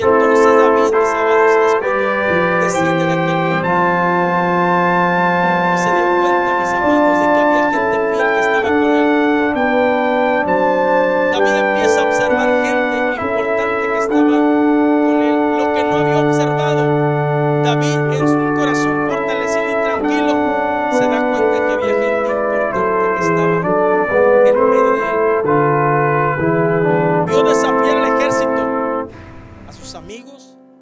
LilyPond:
<<
  \new Staff \with { instrumentName = "trumpet" } { \time 4/4 \tempo 4 = 66 a'4 c''4 d''4 g''4 | a''1~ | a''4 g''8 fis''4 g''4 a''8~ | a''8 g''4 fis''4 e''4 fis''8~ |
fis''1 | d''4 e''4 fis''2 | e''8 d''8 c''4 d''4 c''4 | b'2 a'2 | }
  \new Staff \with { instrumentName = "horn" } { \time 4/4 e'4 a'4 b'4 c''4~ | c''2.~ c''8 d''8~ | d''8 a'2 b'4 c''8~ | c''8 b'2 a'4.~ |
a'1~ | a'2. b'4~ | b'4 a'8 gis'8 a'8 b'4 a'8~ | a'4 gis'4 e'2 | }
  \new Staff \with { instrumentName = "trombone" } { \time 4/4 c'4 e'4 g'2 | f'1~ | f'8 e'4 d'2~ d'8~ | d'2~ d'8 e'4 d'8~ |
d'1 | fis'4 e'4 d'2 | e'2 d'8 b8 c'8 e'8 | f'4 e'8 d'8 c'2 | }
  \new Staff \with { instrumentName = "tuba" } { \time 4/4 a2 g8 f8 e4 | f2~ f8 f'4 d'8~ | d'8 cis'4 d'4 b4 fis8~ | fis8 g8 a8 b4 cis'4 d'8~ |
d'4. d2~ d8 | d'4 cis'4 d'8 cis'8 b8 a8 | gis4 fis8 e8 fis8 gis8 a4 | d4 e4 a2 | }
>>